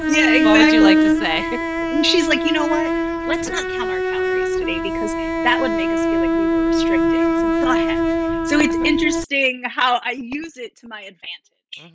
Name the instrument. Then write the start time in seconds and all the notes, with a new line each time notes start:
cello
0.00 D#4
1.15 E4
3.48 F#4
4.62 E4